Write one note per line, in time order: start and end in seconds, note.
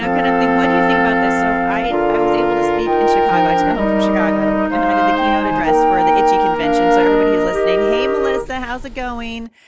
0.00 1.88 F3
0.00 1.89 C4
0.00 1.88 A4
0.00 2.81 F5
1.88 2.81 D3
1.88 3.28 F4
1.88 4.70 A#4
2.84 3.29 D#3
2.84 3.74 G5
3.28 3.76 F3
3.28 3.52 D#4
3.53 3.77 D4
3.74 4.69 G3
3.74 6.57 D#4
3.74 4.68 D#5
4.69 5.62 G#3
4.69 5.64 C5
4.69 5.16 F5
5.17 5.40 G5
5.41 5.64 G#5
5.64 7.51 A#3
5.64 8.46 A#4
5.64 6.57 G5
6.57 7.51 D4
6.57 7.04 F5
7.04 8.45 D#5
7.51 8.45 D#3
7.51 8.45 G4